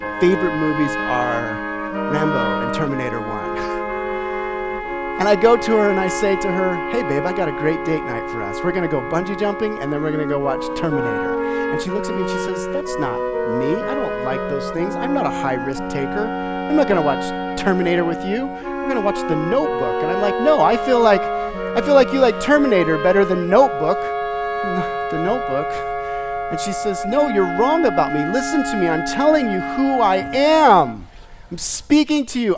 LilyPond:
<<
  \new Staff \with { instrumentName = "flute" } { \time 4/4 \tempo 4 = 62 c''4. cis''8 dis''4 c''4~ | c''4 cis''2.~ | cis''1~ | cis''4~ cis''16 dis''2 gis''8.~ |
gis''16 fis''2. gis''8.~ | gis''16 fis''4 f''4 dis''4.~ dis''16~ | dis''16 f''2.~ f''8.~ | f''1 | }
  \new Staff \with { instrumentName = "oboe" } { \time 4/4 gis'2 ais'4 gis'4~ | gis'1~ | gis'2.~ gis'16 fis'8 gis'16~ | gis'16 ais'4 b'2~ b'8.~ |
b'16 ais'2. cis''8.~ | cis''2.~ cis''16 c''8.~ | c''16 cis''2.~ cis''8. | gis'1 | }
  \new Staff \with { instrumentName = "clarinet" } { \time 4/4 dis'2.~ dis'8 f'8 | fis'4 f'2.~ | f'2~ f'8. dis'8 cis'8.~ | cis'16 fis'2 gis'4 cis'8.~ |
cis'2.~ cis'16 f'8.~ | f'16 fis'4 gis'4 ais'4 gis'8.~ | gis'1 | cis'1 | }
  \new Staff \with { instrumentName = "bassoon" } { \time 4/4 gis,4 gis4 g4 gis4~ | gis4 cis2.~ | cis2~ cis16 cis'8 b8 ais8.~ | ais16 fis4 b8 ais8 gis8 fis8 f8.~ |
f16 fis2. cis'8 c'16~ | c'16 ais4 gis4 fis4 gis8.~ | gis16 cis2.~ cis8.~ | cis1 | }
>>